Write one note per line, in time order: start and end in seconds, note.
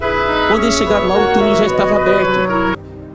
0.00 0.27 E4
0.00 1.11 G#4
0.00 0.56 B4
0.00 1.10 E5
0.27 0.55 D#4
0.55 0.83 C#4
0.55 1.95 C#5
0.84 1.11 B3
1.11 1.65 A#3
1.11 2.49 F#4
1.11 1.39 F#5
1.39 1.67 E5
1.65 2.21 B3
1.65 2.21 D#5
1.97 2.48 B4
2.21 2.75 F#3
2.21 2.75 C#5
2.48 2.75 E4
2.48 2.75 A#4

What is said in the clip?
Quando eles chegaram lá, o túmulo já estava aberto.